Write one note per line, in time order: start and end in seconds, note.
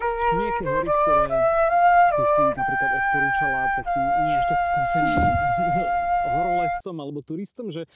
0.00 0.62 A#4
0.64 0.85 C5
0.86 1.28 D5
1.29 1.69 E5
1.69 2.11 F5
2.11 2.53 D5
2.56 3.84 G5
3.85 6.80 F5